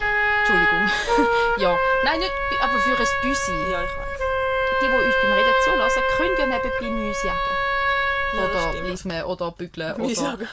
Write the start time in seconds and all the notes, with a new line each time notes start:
0.00 G#4
1.07 A#4
1.59 C5
2.09 C#5
4.19 C5
6.82 C#5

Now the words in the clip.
Entschuldigung. ja. Nein, nicht, aber für ein Büsi. Ja, ich weiß. Die, die uns beim Reden zulassen, können ja nebenbei Mäuse jagen. Ja, oder lesen oder bügeln oder.